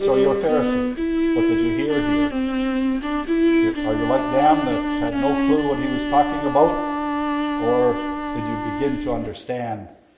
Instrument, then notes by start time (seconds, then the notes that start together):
viola
0.00 G3
0.48 B3
0.97 E4
1.88 D4
2.30 C4
3.02 D4
3.27 E4
3.75 D4
5.11 C#4
5.57 D4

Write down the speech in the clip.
So you're a Pharisee. What did you hear here? Are you like them that had no clue what he was talking about? Or did you begin to understand